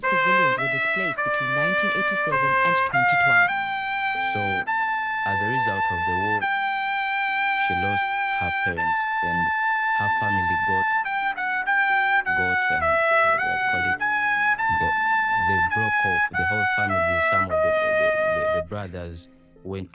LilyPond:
\new Staff \with { instrumentName = "trumpet" } { \time 4/4 \tempo 4 = 103 c''4 e''4 d''2 | c''4 f''4 g''2 | a''2. g''4~ | g''2. a''4~ |
a''2. g''8 fis''8 | g''4 fis''4 e''4 fis''4 | gis''4 a''2 gis''4 | fis''4 e''4 dis''2 | }